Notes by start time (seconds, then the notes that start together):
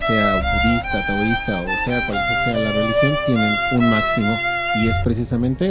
0.01 E5
0.42 F5
0.83 G5
1.66 A5
1.90 G5
2.13 F5
2.53 D5
3.35 F5
3.80 E5
4.20 F5